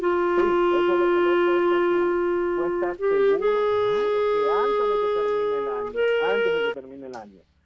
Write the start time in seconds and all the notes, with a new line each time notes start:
0.00 F4
2.98 G4
3.39 G#4
5.93 A#4